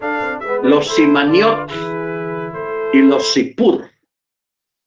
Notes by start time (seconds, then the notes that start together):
0.00 D4 A4 F5
0.21 C4
0.39 G#3 B4 E5
0.46 B3
0.62 D5
0.84 A3 E4 A4 C5
1.26 D3 F4 D5
1.49 B4
1.68 E3 E4 G#4 B4
2.53 A3 A4 C5